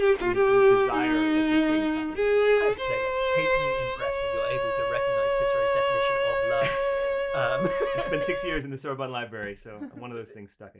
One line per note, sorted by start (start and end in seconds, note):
0.00 0.15 G4
0.20 0.34 F4
0.34 0.92 G4
0.92 2.15 D#4
2.15 2.76 G#4
2.77 3.99 C5
3.99 8.58 C#5